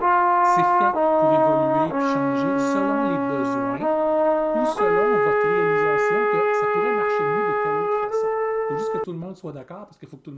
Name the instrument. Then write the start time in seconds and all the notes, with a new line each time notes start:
trombone
0.00 F4
0.94 D#4
1.90 C#4
3.80 D#4
4.77 G#4
8.10 A4